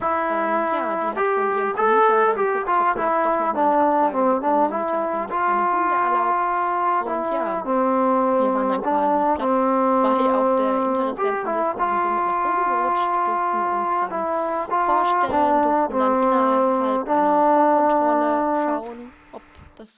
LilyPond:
\new Staff \with { instrumentName = "trombone" } { \time 4/4 \tempo 4 = 102 e'2 g'4 a'4 | g'8 f'8 e'4 d'4 c'8 d'8 | e'4 f'2. | e'4 c'2 d'4 |
c'2. g'8 e'8 | f'1 | e'4 f'4 d'4 c'4~ | c'4 d'2. | }